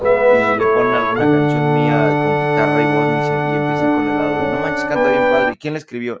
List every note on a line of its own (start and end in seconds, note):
0.00 0.59 G#3
0.00 0.58 B3
0.00 0.58 B4
0.00 0.59 E5
0.58 1.17 A3
0.58 1.16 E4
0.58 4.92 A4
0.58 1.15 C#5
1.15 3.78 D3
1.15 5.54 D4
1.15 4.94 F#5
3.78 4.37 D4
4.39 4.95 C#4
4.92 5.53 B3
4.92 5.50 B4
4.92 5.52 G5